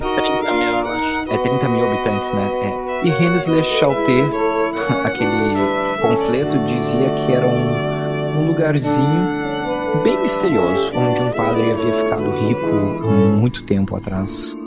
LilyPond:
<<
  \new Staff \with { instrumentName = "violin" } { \time 4/4 \tempo 4 = 143 dis''4 f''4 fis''4 dis''4~ | dis''2~ dis''8. e''8 fis''8.~ | fis''16 dis''4 e''4 cis''4 fis''8.~ | fis''4~ fis''16 e''4. d''4~ d''16~ |
d''1~ | d''4 fis''2. | e''2 d''4 e''8 d''8 | cis''4 b'2 a'4 | }
  \new Staff \with { instrumentName = "saxophone" } { \time 4/4 ais'2. b'4~ | b'2.~ b'16 cis''8.~ | cis''16 b'2 a'4 cis''8.~ | cis''16 fis'4 b'4 a'4 fis'8.~ |
fis'1~ | fis'4 a'2 b'4~ | b'4 a'8 g'8 fis'4 e'4~ | e'4 fis'4 e'2 | }
  \new Staff \with { instrumentName = "saxophone" } { \time 4/4 fis'4 f'4 dis'4 fis'4~ | fis'1~ | fis'4~ fis'16 e'2~ e'16 cis'8~ | cis'16 d'2 cis'4 a8.~ |
a1~ | a4 d'2.~ | d'4 cis'4 d'4 b4 | a4. gis16 fis16 gis4 cis'4 | }
  \new Staff \with { instrumentName = "tuba" } { \time 4/4 dis'4 d'4 dis'4 b4~ | b2.~ b16 ais8.~ | ais16 b8 a8 gis4 a4 ais8.~ | ais16 b8 a8 g4 a4 d8.~ |
d1~ | d4 d'4. cis'8 b8 a8 | g4 a4 b4 gis4 | a4 d4 e4 a,4 | }
>>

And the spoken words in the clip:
30 mil, eu acho. É 30 mil habitantes, né? É. E Rennes-le-Château, aquele panfleto, dizia que era um, um lugarzinho bem misterioso, onde um padre havia ficado rico há muito tempo atrás.